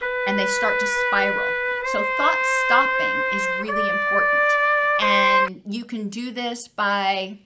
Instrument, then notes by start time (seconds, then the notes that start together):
trumpet
0.01 B4
1.82 C5
3.67 D5
5.01 C5